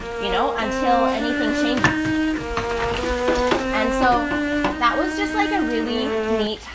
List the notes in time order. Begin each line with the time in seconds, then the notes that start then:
0.00 A#3
0.61 C4
1.18 D4
1.76 D#4
2.37 A#3
2.95 B3
3.53 C4
4.13 D4
4.71 D#4
5.87 A3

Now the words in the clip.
you know until anything changes and so that was just like a really neat